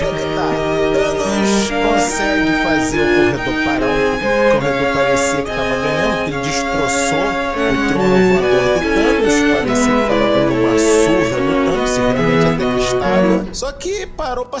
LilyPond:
<<
  \new Staff \with { instrumentName = "violin" } { \time 4/4 \tempo 4 = 143 dis''1 | f''4 g''2 gis''4 | g''4 gis''2 f''4~ | f''4 gis''2 f''4~ |
f''2 fis''4 a''4 | gis''2 fis''4 e''4 | d''4 cis''2. | dis''4 e''4 dis''4 cis''4 | }
  \new Staff \with { instrumentName = "violin" } { \time 4/4 ais'1~ | ais'1~ | ais'4 gis'4 c''4 cis''4~ | cis''4 dis''2 cis''4~ |
cis''1 | d''4 a'2 b'4~ | b'4 a'2 fis'4~ | fis'4 gis'4 fis'4. e'8 | }
  \new Staff \with { instrumentName = "viola" } { \time 4/4 g'1 | d'4 dis'2 f'4 | dis'2 gis'2~ | gis'1~ |
gis'2 cis'4 fis'4~ | fis'4 e'4 d'4 b4 | e'2. cis'4 | b2. ais4 | }
  \new Staff \with { instrumentName = "cello" } { \time 4/4 dis2. g4 | ais4 dis'2 d'4 | dis'4 c'4 gis4 cis'4~ | cis'4 c'2 cis'4~ |
cis'2 a8 gis8 fis4 | b4 cis'4 d'4 gis4~ | gis4 a2 ais4 | b4 e4 b,4 fis4 | }
>>